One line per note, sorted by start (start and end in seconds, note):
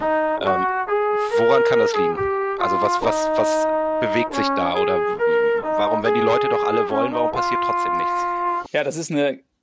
0.00 0.41 D#4
0.46 0.87 F#4
0.87 1.30 G#4
1.30 1.93 A#4
1.93 2.15 G#4
2.16 2.59 G4
2.59 3.02 F4
3.04 4.31 D#4
4.31 4.74 C#4
4.74 5.17 G#4
5.18 5.62 A#4
5.63 6.03 D#4
6.03 6.89 G#4
6.89 7.11 C#4
7.11 7.33 D#4
7.35 8.64 F4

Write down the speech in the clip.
Ähm, woran kann das liegen? Also was, was, was bewegt sich da oder warum, wenn die Leute doch alle wollen, warum passiert trotzdem nichts? Ja, das ist eine,